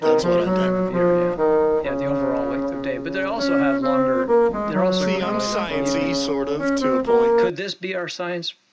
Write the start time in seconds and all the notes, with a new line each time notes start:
0.01 D#3
0.22 F3
0.45 F#3
0.91 F3
1.36 D#3
1.83 C#3
3.37 C#4
3.81 C4
4.27 A#3
4.52 G#3
4.73 F#3
5.20 G#3
5.67 C#3
6.57 C#4
6.80 C4
7.06 A#3